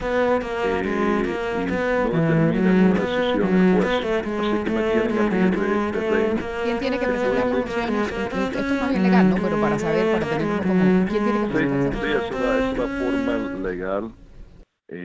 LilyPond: \new Staff \with { instrumentName = "cello" } { \time 4/4 \tempo 4 = 141 b4 ais4 gis4 ais4 | b4 e4 fis4 b4 | fis4 b8 a8 gis4 a4 | gis8 fis8 gis4 a4 ais4 |
b2 ais8 gis8 ais8 c'8 | cis'4 fis4 gis4 a4 | ais8 gis8 fis4 gis4 cis4 | ais4 c'4 cis'2 | }